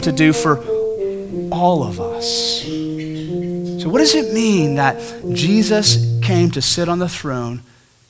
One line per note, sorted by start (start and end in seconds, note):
0.00 0.32 C4
0.32 0.64 A#3
0.65 0.97 A3
0.97 1.29 G3
1.31 1.96 F3
1.97 2.62 A#3
2.63 3.27 D#3
3.27 3.91 F3
3.91 4.56 A3
4.56 5.21 A#3
5.22 5.84 F3
5.84 6.50 A#2